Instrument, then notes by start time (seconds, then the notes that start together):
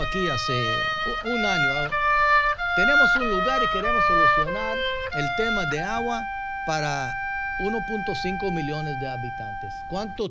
oboe
0.00 D#5
1.24 F5
1.91 D5
2.57 F5
3.19 D#5
3.83 D5
4.46 C5
5.11 F5
5.75 G5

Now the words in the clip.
aquí hace un año, ah, tenemos un lugar y queremos solucionar el tema de agua para 1.5 millones de habitantes. ¿Cuánto